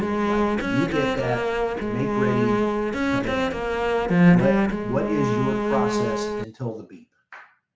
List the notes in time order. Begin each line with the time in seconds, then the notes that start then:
0.00 G#3
0.60 C#4
0.92 C4
1.18 A#3
1.80 G#3
2.93 C#4
3.26 C4
3.51 A#3
4.09 F3
4.40 G3
4.70 G#3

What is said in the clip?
look like when you get that make ready command? What what is your process until the beep?